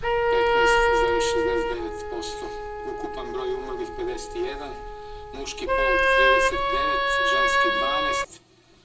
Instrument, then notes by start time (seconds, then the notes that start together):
oboe
0.02 A#4
1.76 G#4
5.67 C5
6.51 C#5